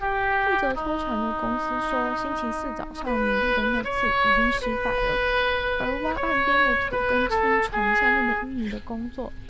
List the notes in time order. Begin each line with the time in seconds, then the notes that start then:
0.00 G4
0.74 D#4
3.06 B4
3.84 C#5
4.61 B4
6.15 C#5
6.91 B4
7.29 A4
7.72 G#4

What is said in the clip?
负责拖船的公司说，星期四早上努力的那次已经失败了，而挖岸边的土跟清船下面的淤泥的工作